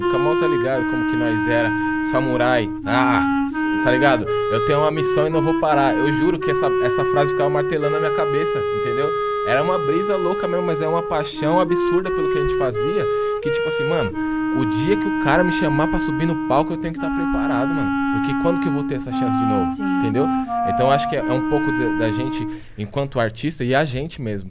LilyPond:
\new Staff \with { instrumentName = "clarinet" } { \time 4/4 \tempo 4 = 85 f'4 dis'2. | cis'4 dis'4 gis'4 fis'8 e'8 | dis'4 fis'2 gis'4~ | gis'1 |
dis'8 f'8 fis'4 gis'4 ais'4 | dis'1 | cis'2. c'4 | cis'8 c'8 ais4 dis'2 | }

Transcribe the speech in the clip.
O Kamal tá ligado como que nós era. Samurai. Ah, tá ligado? Eu tenho uma missão e não vou parar. Eu juro que essa, essa frase ficava martelando na minha cabeça, entendeu? Era uma brisa louca mesmo, mas é uma paixão absurda pelo que a gente fazia. Que tipo assim, mano, o dia que o cara me chamar pra subir no palco, eu tenho que estar preparado, mano. Porque quando que eu vou ter essa chance de novo? Sim. Entendeu? Então acho que é, é um pouco da, da gente, enquanto artista, e a gente mesmo.